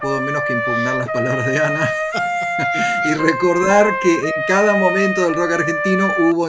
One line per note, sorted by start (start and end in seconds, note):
0.00 1.05 D5
1.07 2.11 D#5
2.11 3.17 F5
3.18 4.22 C5
4.22 5.27 D#5
5.27 6.32 D5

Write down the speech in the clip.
puedo menos que impugnar las palabras de Ana y recordar que en cada momento del rock argentino hubo